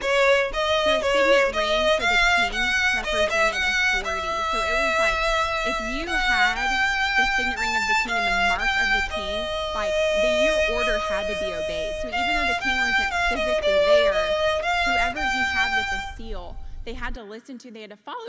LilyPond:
\new Staff \with { instrumentName = "violin" } { \time 4/4 \tempo 4 = 119 cis''4 dis''4 cis''4 dis''4 | f''4 fis''4 dis''8 e''8 fis''4 | e''1 | fis''4 g''2 a''4 |
f''4 g''4 dis''2~ | dis''1 | f''4 g''4 f''8 dis''8 d''4 | dis''4 f''4 g''2 | }